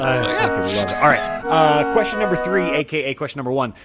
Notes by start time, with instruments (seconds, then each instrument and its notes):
0.00 bassoon B3, clarinet D#4, oboe F#4, flute D#5
0.36 bassoon A#3, clarinet C#4
0.70 bassoon G#3, clarinet B3, oboe G#4
1.05 flute E5
1.41 bassoon A#3, clarinet C#4, oboe F#4, flute F#5
2.09 clarinet B3, bassoon B3, flute D#5
2.45 clarinet C#4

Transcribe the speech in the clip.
I So, yeah. fucking love it. All right. Uh, question number three, aka question number one.